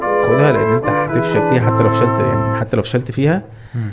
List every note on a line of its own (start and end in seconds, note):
0.00 0.55 G#3
0.00 0.26 F4
0.00 0.55 B4
0.00 0.53 D5
0.29 0.82 E4
0.54 0.81 A3
0.54 0.81 A4
0.54 0.81 C5
0.81 1.07 D3
0.81 1.08 F4
0.81 1.09 B4
0.81 1.07 D5
1.07 1.58 E3
1.07 1.33 E4
1.07 1.62 G#4
1.07 1.60 B4
1.33 1.59 D4
1.58 2.63 A2
1.58 2.65 C4
1.58 2.67 E4
1.58 2.67 A4